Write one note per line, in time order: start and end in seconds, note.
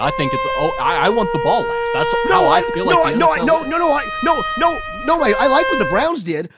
0.00 0.84 C5
0.84 3.45 A#4
3.47 5.17 D#5
5.17 6.04 C5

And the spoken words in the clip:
I think it's oh, I, I want the ball last. That's no, how I, I feel no, like. No, no, no, no, no, I, no, no, no. I, I like what the Browns did.